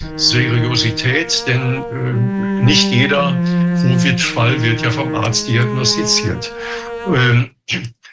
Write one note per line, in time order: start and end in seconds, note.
0.01 1.06 D#3
1.08 2.11 A#3
2.11 3.16 G3
3.16 4.21 F3
4.21 5.26 D#3
5.27 6.31 G#3
6.31 7.36 A#3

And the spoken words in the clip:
Seriosität, denn äh, nicht jeder Covid-Fall wird ja vom Arzt diagnostiziert. Ähm,